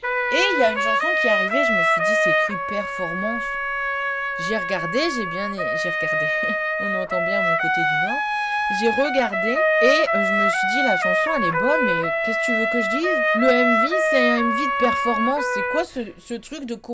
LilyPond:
\new Staff \with { instrumentName = "trumpet" } { \time 4/4 \tempo 4 = 121 b'4. cis''8 dis''4 e''4 | dis''4 cis''2.~ | cis''2.~ cis''16 dis''8.~ | dis''2~ dis''16 e''4 fis''8.~ |
fis''16 gis''2 fis''8 e''8 dis''8.~ | dis''16 e''4 fis''4 dis''8 cis''8 b'8.~ | b'16 e''2 dis''8. e''4 | dis''4 cis''2 b'4 | }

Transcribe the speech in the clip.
et il y a une chanson qui est arrivée, je me suis dit c'est écrit performance. J'ai regardé, j'ai bien, j'ai regardé. On entend bien mon côté du nord. J'ai regardé et je me suis dit la chanson elle est bonne, mais qu'est-ce que tu veux que je dise? Le MV c'est un MV de performance. C'est quoi ce, truc de,